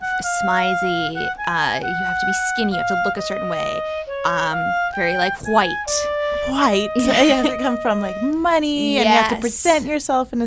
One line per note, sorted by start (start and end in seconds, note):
0.00 0.22 F#5
0.22 1.12 F5
1.13 1.36 F#5
1.36 1.81 G#5
1.81 2.70 F#5
2.70 3.15 F5
3.15 4.05 D#5
4.06 4.50 C#5
4.50 4.92 F5
4.92 5.37 G5
5.43 5.86 G#5
5.86 6.54 D5
6.54 8.35 D#5